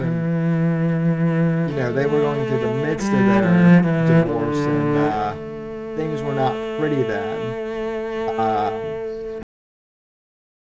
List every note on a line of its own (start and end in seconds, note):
0.00 1.70 E3
1.70 2.98 A3
3.00 3.43 G3
3.43 3.83 F3
3.83 4.26 E3
4.26 5.12 D3
5.13 9.41 A3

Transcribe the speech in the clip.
and you know they were going through the midst of their divorce, and uh, things were not pretty then. Um,